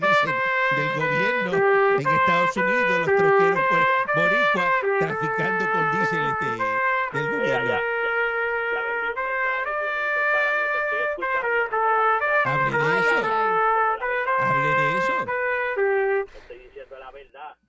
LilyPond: \new Staff \with { instrumentName = "trumpet" } { \time 4/4 \tempo 4 = 118 d''8 c''4. b'4 g'4 | c''4 b'4 g'4 c''4 | d''4 c''8 g'8 a'2~ | a'4 c''4 ais'2~ |
ais'2 c''4 d''4~ | d''2 c''8 ais'8 a'4 | d''8 c''8 ais'4 a'4. b'8 | c''2 b'4 g'4 | }